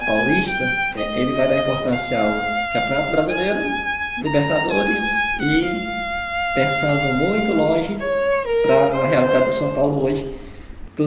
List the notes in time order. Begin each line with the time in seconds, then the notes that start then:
0.00 G#5
0.46 G5
0.97 D#5
1.92 F5
3.28 G#5
4.24 A#5
4.70 G#5
5.39 F#5
5.62 F5
7.99 C#5
8.45 A#4
8.92 C5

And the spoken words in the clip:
Paulista, é, ele vai dar importância ao Campeonato Brasileiro, Libertadores e pensando muito longe para a realidade do São Paulo hoje, para